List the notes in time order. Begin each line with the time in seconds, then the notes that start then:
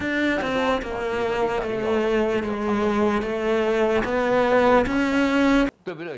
0.00 D4
0.41 C4
0.81 A#3
1.62 A3
2.43 G#3
3.21 A3
4.04 B3
4.86 C#4